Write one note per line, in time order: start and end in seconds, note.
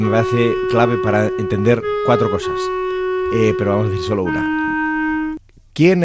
0.00 1.80 F#4
1.80 2.40 G#4
2.40 4.20 F#4
4.22 5.37 D#4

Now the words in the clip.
me parece clave para entender cuatro cosas, eh, pero vamos a decir solo una. ¿Quién